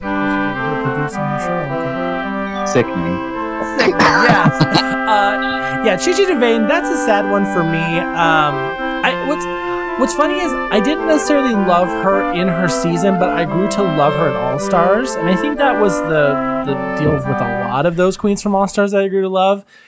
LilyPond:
<<
  \new Staff \with { instrumentName = "flute" } { \time 4/4 \tempo 4 = 108 b'4 c''4 d''4 e''4 | d''4 c''2 d''4 | e''2.~ e''16 d''8.~ | d''16 g''2.~ g''8.~ |
g''16 a''2. g''8.~ | g''4.~ g''16 f''8 e''4 f''8.~ | f''16 e''4 d''4.~ d''16 c''4 | d''4 e''4 d''2 | }
  \new Staff \with { instrumentName = "oboe" } { \time 4/4 g'4. fis'8 g'2~ | g'2 a'4 g'4~ | g'1~ | g'4~ g'16 b'4 c''4.~ c''16~ |
c''2~ c''16 d''4. c''16~ | c''16 d''8 b'8 c''8 d''8 g'4 a'8 b'16~ | b'16 c''2 b'8. a'4 | g'8 f'8 e'4 a'4 g'4 | }
  \new Staff \with { instrumentName = "clarinet" } { \time 4/4 d'4 c'4 b4 c'4~ | c'8 b8 e'2 d'4 | c'2.~ c'16 d'8.~ | d'4.~ d'16 e'4 f'8 g'8 e'16~ |
e'16 f'2. g'8.~ | g'8. f'8 e'8 d'8 c'4. d'16~ | d'16 e'8 c'8 a'4 g'4 e'8. | d'4 c'2 b4 | }
  \new Staff \with { instrumentName = "bassoon" } { \time 4/4 g4 a4 g8 f8 e8 f8 | g4 c4 a4 b4 | c'1~ | c'16 b4 g4 c'8 d'8 e'8 c'16~ |
c'16 f4 f'8 e'8 d'8 c'8 b8 a16~ | a16 b8 g8 a8 b8 c'8 b8 a8.~ | a16 g4 fis4 g8. a4 | b4 c'4 fis4 g4 | }
>>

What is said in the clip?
Bitches over here producing my show. Okay. Sickening. Sickening, yes. Uh, yeah, Chi Chi DeVayne, that's a sad one for me. Um, I what's what's funny is I didn't necessarily love her in her season, but I grew to love her in All Stars, and I think that was the the deal with a lot of those queens from All Stars that I grew to love.